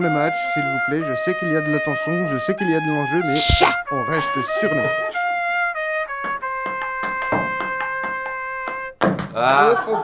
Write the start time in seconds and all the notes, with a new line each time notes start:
0.00 F5
0.99 D#5
2.57 G#5
3.20 F5
3.86 C#5
4.47 D#5
5.13 F5
5.74 D#5
6.07 C#5
6.41 C5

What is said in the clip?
le match, s'il vous plaît. Je sais qu'il y a de l'attention, je sais qu'il y a de l'enjeu, mais on reste sur le match. Ah, Oh,